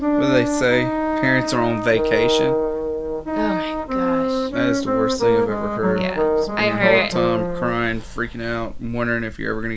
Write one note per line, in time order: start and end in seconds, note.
0.00 0.65 D4
0.69 1.93 D#4
1.93 3.22 D#3
3.25 3.87 D#4
3.87 4.50 C4
4.50 4.82 C#4
4.85 5.17 C4
5.18 5.47 A#3
5.47 5.79 G#3
5.81 6.13 F#3
6.14 6.46 D#3
6.46 6.78 G#3
6.80 6.91 F#3
6.91 7.07 G#3
7.11 7.76 F3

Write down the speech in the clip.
what do they say? Parents are on vacation. oh my gosh That is the worst thing I've ever heard. yeah Spend I your heard- whole time crying, freaking out, wondering if you're ever gonna